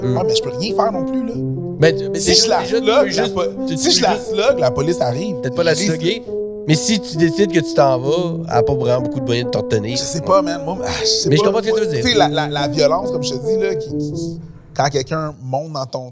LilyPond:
\new Staff \with { instrumentName = "tuba" } { \time 4/4 \tempo 4 = 134 g8 a8 b8 g8 c'4 c8 f8 | g4 a8 b8 c'4 g4 | c'4 b8 a8 b2~ | b2 gis4 b4 |
e'2 e4 a4 | d'8 c'8 b4 cis'4 d'8 cis'8 | b8 a8 g4 a4 d4 | d'8 c'8 b4 a4 d8 e8 | }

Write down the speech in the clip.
Mm. Ouais, mais je peux rien faire non plus. Là. Mais, mais si déjà- je la déjà, slug, juste- si je peux la slug, la police arrive. Peut-être pas la slugger. Mais si tu décides que tu t'en vas, elle n'a pas vraiment beaucoup de moyens de te retenir. Je sais pas, man. Moi, ah, je sais Mais je pas. comprends ce que tu veux dire. Tu sais, la, la, la violence, comme je te dis, là, qui, qui- qui- quand quelqu'un monte dans ton.